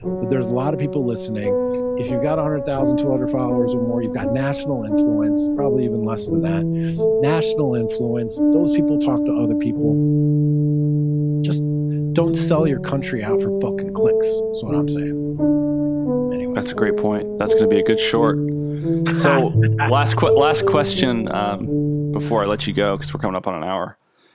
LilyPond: \new Staff \with { instrumentName = "tuba" } { \time 4/4 \tempo 4 = 86 fis2 b4 cis'4 | d'4 b4 cis'4 d'4 | gis4 e4 a2 | d'2 d2~ |
d4. e8 fis4 g4 | a4 d4 d'4 b4 | gis4 a4 d4 e4 | a,4 a8 g8 fis4 d4 | }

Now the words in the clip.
that there's a lot of people listening. If you've got 100,000 Twitter followers or more, you've got national influence, probably even less than that. National influence, those people talk to other people. Just don't sell your country out for fucking clicks. is what I'm saying. Anyway. That's a great point. That's going to be a good short. So, last qu- last question um, before I let you go, because we're coming up on an hour